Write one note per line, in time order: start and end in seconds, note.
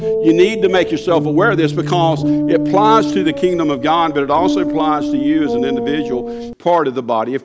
0.00 1.08 A3
1.08 2.17 D3
2.20 3.26 D4
3.26 4.35 C#4
4.37 5.44 D4
5.44 6.53 A#3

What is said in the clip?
You need to make yourself aware of this because it applies to the kingdom of God, but it also applies to you as an individual part of the body of